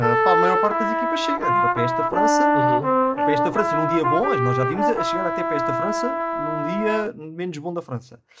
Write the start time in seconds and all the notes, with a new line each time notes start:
0.01 A4
0.70 E4
1.41 F4
1.76 E4
2.14 D4
2.82 C4
3.16 D4
3.55 E4
4.03 F4
4.22 G4
4.76 D4
4.96 E4